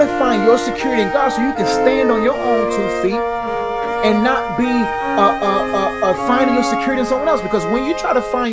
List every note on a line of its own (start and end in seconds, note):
0.00 0.79 D4
0.00 0.75 F4
0.00 1.55 A#4
0.00 0.77 F5
0.75 1.14 D#4
0.75 1.58 D#4
0.75 1.54 G5
1.15 1.54 D4
1.54 2.32 C4
1.54 2.30 D#4
1.54 2.30 A4
1.54 1.90 F5
1.90 2.28 D#5
2.30 3.46 A#3
2.30 3.08 F4
2.30 2.68 A#4
2.30 2.69 D5
2.68 3.06 C5
2.68 3.08 D#5
3.08 5.38 A#4
3.08 4.61 D5
3.08 4.63 F5
3.46 3.84 G#3
3.85 4.62 A#3
4.61 5.00 D#4
4.61 6.15 D#5
4.61 5.39 G5
5.00 5.38 C#4
5.38 6.15 C4
5.38 8.45 G#4
5.38 6.16 G#5
6.16 6.92 C#4
6.16 6.92 C#5
6.16 6.90 F5
6.90 8.45 G#3
6.90 8.45 C5
6.90 8.44 D#5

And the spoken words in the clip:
to find your security in God so you can stand on your own two feet and not be uh, uh, uh, uh, finding your security in someone else. Because when you try to find